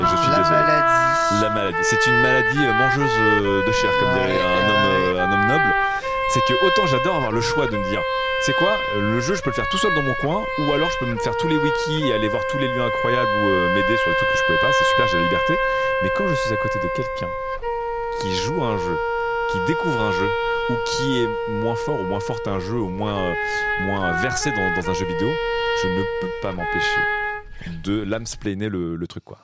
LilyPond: \new Staff \with { instrumentName = "oboe" } { \time 4/4 \tempo 4 = 70 e'2 a'4 g'8 a'8 | b'4 c''4 g'4 c''4~ | c''8 ais'8 c''2 cis''4 | c''4 ais'4 c''2~ |
c''1~ | c''8 ais'2.~ ais'8~ | ais'2. gis'4 | fis'8 gis'8 ais'2 gis'4 | }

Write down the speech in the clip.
Et je suis la désolé. maladie. La maladie. C'est une maladie euh, mangeuse euh, de chair, comme Ah dirait ouais, un, ah homme, ouais. euh, un homme noble. C'est que autant j'adore avoir le choix de me dire, tu sais quoi, le jeu, je peux le faire tout seul dans mon coin, ou alors je peux me faire tous les wikis et aller voir tous les lieux incroyables ou euh, m'aider sur des trucs que je pouvais pas. C'est super, j'ai la liberté. Mais quand je suis à côté de quelqu'un qui joue à un jeu, qui découvre un jeu, ou qui est moins fort ou moins forte un jeu, ou moins, euh, moins versé dans, dans un jeu vidéo, je ne peux pas m'empêcher de lamsplainer le, le truc, quoi.